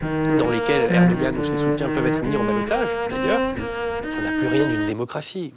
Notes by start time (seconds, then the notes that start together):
0.01 D#3
0.44 A#3
0.89 F3
1.12 D#3
1.36 D3
1.79 D#3
2.25 G#3
2.67 A#3
3.10 C4
3.59 A#3
4.03 D#4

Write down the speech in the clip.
dans lesquelles Erdogan ou ses soutiens peuvent être mis en balotage d'ailleurs. Mm ça n'a plus rien d'une démocratie.